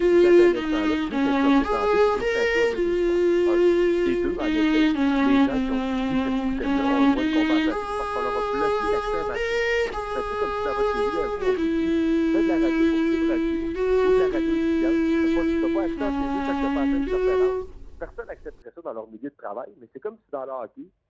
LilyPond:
\new Staff \with { instrumentName = "viola" } { \time 4/4 \tempo 4 = 109 f'4 dis'4 cis'4 gis'4 | ais'4 f'2. | dis'4 cis'4 c'2 | cis'4 dis'4 gis'2~ |
gis'4 ais'4 gis'2~ | gis'8. fis'16 e'2.~ | e'4 fis'4 e'2~ | e'4 cis'2 fis'4 | }